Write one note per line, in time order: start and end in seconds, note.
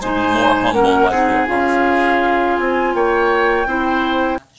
0.00 0.72 G#3
0.00 0.73 D#4
0.00 0.74 C5
0.00 0.73 G#5
0.72 1.08 A#3
0.72 1.09 C#4
0.72 1.10 A#4
0.72 1.46 F#5
1.10 1.47 C4
1.10 1.46 D#4
1.10 2.93 G#4
1.46 2.58 C#4
1.46 3.66 F4
1.46 2.57 F5
2.57 2.94 C4
2.57 2.93 G#5
2.94 3.66 A#3
2.94 3.67 C#5
2.94 4.38 G5
3.66 4.38 C4
3.66 4.38 E4
3.66 4.38 C5